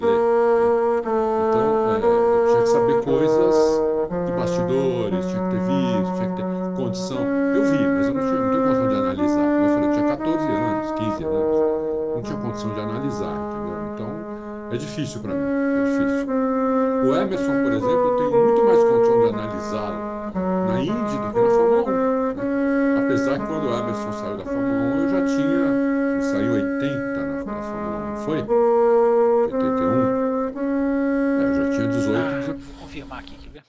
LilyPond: \new Staff \with { instrumentName = "bassoon" } { \time 4/4 \tempo 4 = 59 ais4 a4 ais4 dis4 | f4 fis2 cis'4 | c'4 d'4 dis'4 dis4 | gis2. cis'4 |
c'4 cis'8 b8 ais4 gis4 | fis8 gis8 ais8 c'8 cis'4 gis4 | cis'2. gis4 | ais4 c'4 cis'2 | }